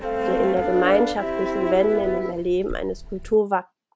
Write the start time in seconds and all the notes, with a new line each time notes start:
0.00 A3 C4 A4 F5
0.57 B3 D4
1.16 C4 E4 G4 E5
1.76 B3